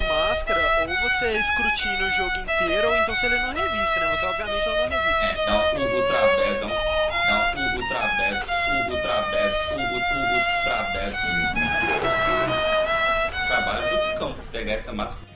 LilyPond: \new Staff \with { instrumentName = "violin" } { \time 4/4 \tempo 4 = 135 dis''4 e''4 fis''4 gis''4 | fis''4. e''8 dis''8 e''8 fis''4 | e''2 dis''4 e''4 | dis''4 cis''2 dis''4 |
f''4 fis''8 ais''8 gis''8. fis''16 f''4 | dis''2 f''2~ | f''4 fis''4 gis''4 e''4 | dis''4 e''4 fis''4 dis''4 | }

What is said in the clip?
máscara, ou você escrutina o jogo inteiro, ou então você lê numa revista, né? Você obviamente lê numa revista. É, dá um ultrabed, dá um. Dá um ultrabed, o ultrabed, o o- o ultrabed. Trabalho do cão pegar essa máscara.